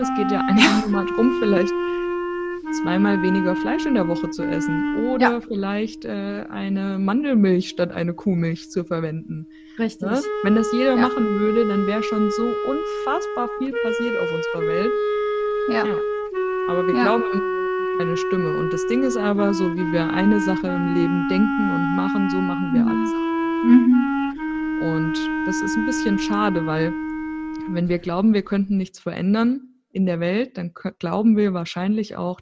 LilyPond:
\new Staff \with { instrumentName = "clarinet" } { \time 4/4 \tempo 4 = 69 c'4 f'2 dis'4~ | dis'4 d'4 dis'2~ | dis'2.~ dis'8. gis'16~ | gis'2.~ gis'8. ais'16~ |
ais'8. gis'2 fis'4~ fis'16~ | fis'2~ fis'16 e'8 dis'4 cis'16~ | cis'2~ cis'16 e'4~ e'16 cis'8 | dis'1 | }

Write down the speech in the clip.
Es geht ja einfach nur mal darum, vielleicht zweimal weniger Fleisch in der Woche zu essen oder Ja. vielleicht äh, eine Mandelmilch statt eine Kuhmilch zu verwenden. richtig. Ne? Wenn das jeder Ja. machen würde, dann wäre schon so unfassbar viel passiert auf unserer Welt. Ja. Ja. Aber wir Ja. glauben immer, wir hätten keine Stimme. Und das Ding ist aber, so wie wir eine Sache im Leben denken und machen, so machen wir alle Mhm. Sachen. Mhm. Und das ist ein bisschen schade, weil wenn wir glauben, wir könnten nichts verändern in der Welt, dann glauben wir wahrscheinlich auch,